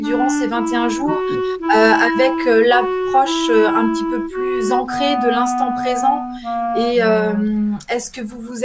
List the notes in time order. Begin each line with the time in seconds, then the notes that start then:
0.00 D4
0.52 E4
1.04 F#4
1.59 E4
2.67 F#4
3.23 E4
4.29 F#4
4.83 B3
6.41 A#3
6.93 F#3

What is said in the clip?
durant ces 21 jours euh, avec l'approche un petit peu plus ancrée de l'instant présent. Et est-ce que vous vous